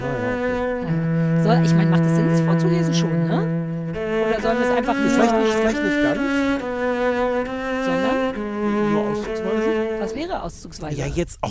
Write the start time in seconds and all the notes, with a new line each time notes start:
0.00 B3
0.86 E3
3.93 A3
4.42 B3
4.84 C#4
5.27 A3
5.71 D4
6.15 C#4
6.59 B3
7.46 C4
8.34 G#3
9.26 A3